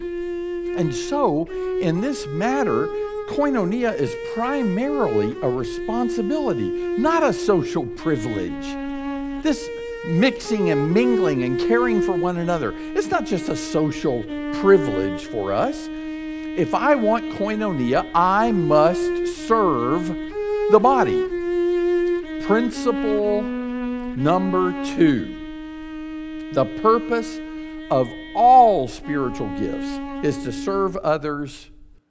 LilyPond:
\new Staff \with { instrumentName = "viola" } { \time 4/4 \tempo 4 = 62 f'4. fis'8 gis'2 | ais'4 gis'8 fis'16 f'2~ f'16~ | f'16 dis'8 cis'4 ais'4 gis'8 fis'8 f'16~ | f'8. dis'2 d'4 dis'16~ |
dis'2. f'4 | dis'4 gis'8 fis'8 f'4 dis'8 cis'8 | b4 cis'4 dis'2~ | dis'2 cis'2 | }